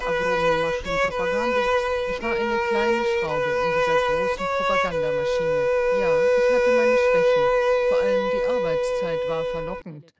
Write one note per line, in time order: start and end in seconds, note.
0.00 0.81 B4
0.84 1.10 C#5
1.10 2.19 B4
2.20 3.27 A#4
3.27 4.36 B4
4.37 4.90 C#5
4.90 9.81 B4